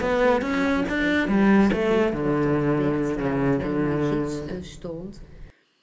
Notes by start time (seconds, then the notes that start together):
0.00 B3
0.41 C#4
0.88 D4
1.28 G3
1.72 A3
2.12 D3
3.18 C#3
3.62 D3